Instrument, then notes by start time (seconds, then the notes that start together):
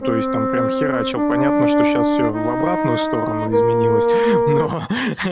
bassoon
0.00 C4
1.14 D4
2.32 D#4
3.50 A#3